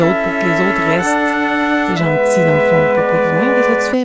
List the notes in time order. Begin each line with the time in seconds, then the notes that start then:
0.00 C#4 E4 A4 E5
0.98 D4 F#5
1.96 G#3 B3 B4 E5
2.96 D5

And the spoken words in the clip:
autres pour que les autres restent gentils, dans le fond. Pour pas qu'ils disent Voyons, qu'est-ce que tu fais,